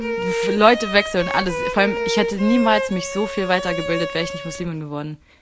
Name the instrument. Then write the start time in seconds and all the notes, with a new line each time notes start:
violin
0.00 A#4
0.57 D#5
1.17 C#5
1.47 B4
1.75 A#4
2.37 C5
2.89 C#5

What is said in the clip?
F- Leutewechsel und alles. Vor allem, ich hätte niemals mich so viel weitergebildet, wäre ich nicht Muslimin geworden,